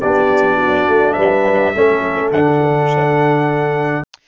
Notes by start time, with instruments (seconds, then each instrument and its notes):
0.00 tuba B3, trombone D4, horn G4, trumpet D5
0.56 horn F#4
0.87 tuba A3
1.13 tuba G3, horn B4, trumpet E5
1.74 tuba A3, trombone C#4, horn A4
2.30 tuba D3, trombone D4, trumpet F#5